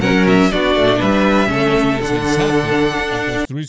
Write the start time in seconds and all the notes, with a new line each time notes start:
0.00 F#3 C#4 A#4 F#5
0.26 E5
0.51 B3 D4 F#4 D5
0.75 A3
0.98 G3 B4 E5
1.46 A3 C#4 A4
2.01 D3 D4 F#5
2.98 D4